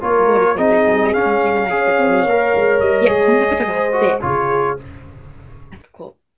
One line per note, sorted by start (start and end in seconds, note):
0.00 0.57 A#3
0.00 0.56 F4
0.00 0.55 A#4
0.00 0.57 C#5
0.55 1.14 C4
0.55 1.12 D#4
0.55 1.67 G#4
0.55 1.13 D#5
1.13 1.69 C#4
1.13 1.98 C#4
1.13 2.80 F5
1.69 2.25 G#4
1.69 3.66 C#5
1.98 2.25 C4
2.25 2.53 A#3
2.25 3.07 A#4
2.55 2.80 G#3
2.80 3.09 G3
2.80 4.20 D#5
3.07 4.21 G#3
3.07 3.91 G#4
3.67 4.23 C5
3.92 4.20 F#4
4.21 4.78 C#3
4.21 4.77 F4
4.21 4.82 G#4
4.21 4.78 C#5